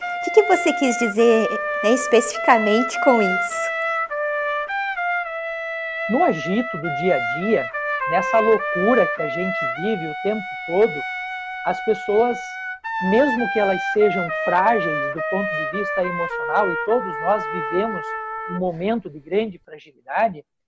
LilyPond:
\new Staff \with { instrumentName = "trumpet" } { \time 4/4 \tempo 4 = 103 f''2 d''2 | e''4 f''4 e''4 d''4 | g''8 f''8 e''2~ e''8. f''16~ | f''8. e''8 d''8 c''4 d''4 e''16~ |
e''8. fis''2.~ fis''16~ | fis''2 a''4 g''4 | f''8 dis''8 d''4 dis''4 d''8 c''8 | ais'4 a'2. | }